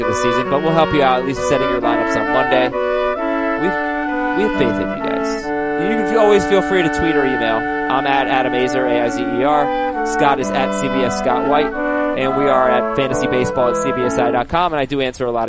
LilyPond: <<
  \new Staff \with { instrumentName = "flute" } { \time 4/4 \tempo 4 = 133 d''4 cis''2 d''4 | e''4 fis''4 d''4 e''4 | fis''2 e''2 | fis''1~ |
fis''1~ | fis''4 g''4 fis''4 e''4~ | e''2 d''4 e''8 d''8 | cis''4 b'2 a'4 | }
  \new Staff \with { instrumentName = "oboe" } { \time 4/4 b'4 ais'2 b'4 | a'2 b'4 a'4~ | a'4 b'2 a'4~ | a'1~ |
a'1~ | a'4 b'4 fis'4 b'4~ | b'4 a'8 g'8 fis'4 e'4~ | e'4 fis'4 e'2 | }
  \new Staff \with { instrumentName = "clarinet" } { \time 4/4 fis'1 | e'4 d'8 e'8 fis'4 e'4 | d'2. cis'4 | d'1~ |
d'1~ | d'1 | cis'8 b8 cis'4 d'4 b4 | a4. gis16 fis16 gis4 cis'4 | }
  \new Staff \with { instrumentName = "bassoon" } { \time 4/4 b4 fis2 b8 cis'8 | d'8 cis'8 d'8 cis'8 b4 cis'4 | d'4 b4 g4 a4 | d1~ |
d2. d'4 | cis'4 b4 a4 g4~ | g4 a4 b4 gis4 | a4 d4 e4 a,4 | }
>>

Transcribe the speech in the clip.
of the season, but we'll help you out at least setting your lineups on Monday. We've, we have faith in you guys. You can always feel free to tweet or email. I'm at Adam Aizer, A-I-Z-E-R. Scott is at CBS Scott White. And we are at fantasybaseball at cbsi.com. And I do answer a lot